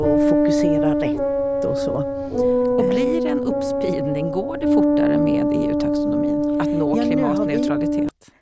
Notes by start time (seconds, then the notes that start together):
0.02 D4
1.15 C#4
2.33 B3
3.46 C#4
4.60 D4